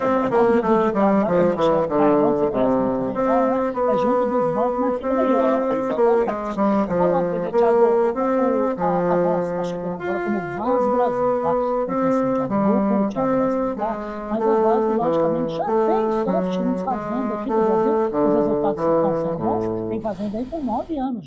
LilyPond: \new Staff \with { instrumentName = "bassoon" } { \time 4/4 \tempo 4 = 96 c'8 ais8 a8 g8 f8 e8 d4 | c4 c'4 b2 | c'4. ais8 gis8 g8 f4 | ais4 c'4 f2 |
f'4 b2 c'4 | g4 c'4 gis4 a4 | e4 a4 fis4 gis4 | a4 d4 e4 a,4 | }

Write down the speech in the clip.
É como diz o ditado lá que o meu chefe, o Carlão, que você conhece muito bem, fala, né? É junto dos bons que nós fica melhor. né? Exatamente. Fala uma coisa, Thiago, o, o- a, a Vaz está chegando agora como Vaz Brasil, tá? Pertencente a um grupo, o Thiago vai explicar, mas a Vaz, logicamente, já tem software em fazenda aqui do Brasil, os resultados estão sendo bons, tem fazenda aí com nove anos